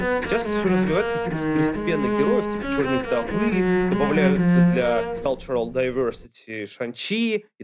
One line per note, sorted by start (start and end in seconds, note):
0.00 0.22 B3
0.25 0.45 A#3
0.45 0.67 G#3
0.67 0.87 F#3
0.87 1.30 A#3
1.32 1.74 D#3
1.74 2.61 G#3
2.62 2.83 C#4
2.84 3.04 C4
3.04 3.26 A#3
3.30 3.51 G#3
3.51 3.92 F#3
3.92 4.13 G#3
4.13 4.35 F#3
4.37 4.79 F3
4.79 5.22 A#3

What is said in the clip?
Сейчас все развивают каких-то второстепенных героев, типа «Черной вдовы», добавляют для cultural diversity Шанчи и